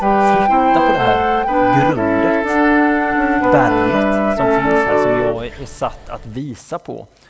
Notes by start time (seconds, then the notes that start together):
0.00 G3 G4 B4 G5
0.47 C4 E4 C5
0.73 B3
0.96 A3 A4 F#5
1.43 B3 D4 B4 G5
1.94 C#4 E4 A4 E5
2.42 D4 F#5
3.16 C#4
3.40 B3 B4
3.66 A3
3.88 G3 E5
4.36 A3 C#4 A4
4.63 D5
4.86 D3 F#4